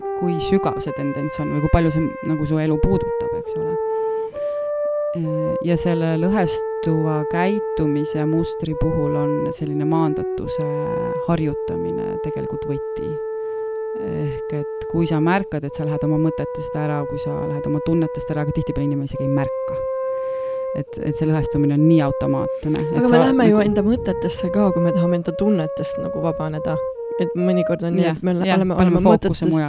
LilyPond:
\new Staff \with { instrumentName = "horn" } { \time 4/4 \tempo 4 = 69 g'4 c''2 ais'4 | a'4 d''4 c''8 ais'8 a'4~ | a'2 b'4 fis'4 | b'4 a'2.~ |
a'2 b'2~ | b'2 c''2 | ais'4 c''4 ais'4 gis'8 ais'8 | c''4 cis''4. c''8 ais'8 dis''8 | }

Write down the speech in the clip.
kui sügav see tendents on või kui palju see nagu su elu puudutab, eks ole. ja selle lõhestuva käitumise mustri puhul on selline maandatuse harjutamine tegelikult võti. ehk et kui sa märkad, et sa lähed oma mõtetest ära, kui sa lähed oma tunnetest ära, aga tihtipeale inimene isegi ei märka et, et see lõhestumine on nii automaatne. aga me läheme nagu... ju enda mõtetesse ka, kui me tahame enda tunnetest nagu vabaneda et mõnikord on nii, et me ja, oleme, oleme mõtetes